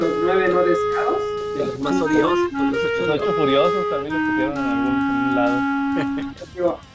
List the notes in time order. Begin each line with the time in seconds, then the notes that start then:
0.00 G#4
1.80 C#4
2.03 D#4
2.26 F4
2.50 C#4
2.71 A#4
3.17 G#4
4.06 D#4
4.51 C#4